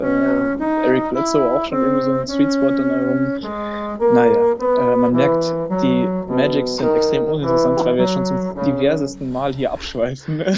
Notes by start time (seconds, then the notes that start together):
0.00 C#4
0.58 D#4
1.14 E4
1.70 C4
2.26 C#4
3.42 G#3
3.98 A#3
4.58 B3
5.11 E3
5.69 F#3
6.26 B2
6.80 D#3
7.41 E3
7.97 F#3
8.54 C#3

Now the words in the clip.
ja. Eric Bledsoe auch schon irgendwie so ein Sweet Spot dann herum. Naja, äh, man merkt, die Magics sind extrem uninteressant, weil wir jetzt schon zum diversesten Mal hier abschweifen.